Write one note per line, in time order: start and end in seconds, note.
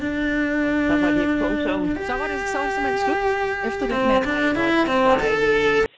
0.00 1.95 D4
1.95 3.90 G4
3.90 4.23 C4
4.24 4.55 D4
4.55 4.87 E4
4.87 5.19 C4
5.20 5.85 A4